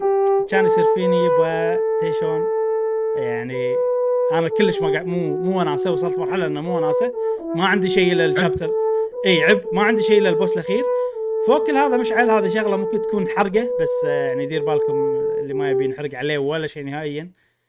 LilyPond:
\new Staff \with { instrumentName = "horn" } { \time 4/4 \tempo 4 = 120 g'4 a'4 b'4 a'4~ | a'2. b'4~ | b'4 a'8 g'8 fis'2~ | fis'4~ fis'16 b'4 a'8 e'8 fis'8.~ |
fis'4~ fis'16 a'4 b'4 a'8.~ | a'4~ a'16 b'4 a'4.~ a'16~ | a'2. b'4~ | b'4 a'2 g'4 | }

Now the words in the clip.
كان يصير فيني يبا تيشون يعني أنا كلش ما قاعد مو مو وناسه وصلت مرحلة إنه مو وناسه ما عندي شيء إلا ال chapter اي عب ما عندي شيء إلا ال boss الأخير. فوق كل هذا مشعل هذه شغلة ممكن تكون حرقة بس آه، يعني دير بالكم اللي ما يبي نحرق عليه ولا شيء نهائيا